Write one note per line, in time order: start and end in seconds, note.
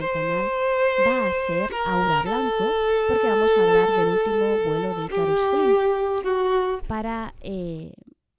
0.00 1.70 C5
1.71 2.25 A#4
2.25 5.08 A4
5.10 6.23 G4
6.23 6.79 F#4